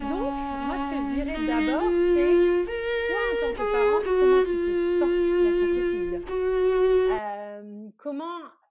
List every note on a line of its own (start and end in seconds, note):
0.00 1.34 C#4
1.34 1.79 D#4
1.79 2.67 F4
2.67 3.56 A#4
3.57 4.02 G#4
4.05 4.44 F#4
4.44 6.23 F4
6.28 7.18 F#4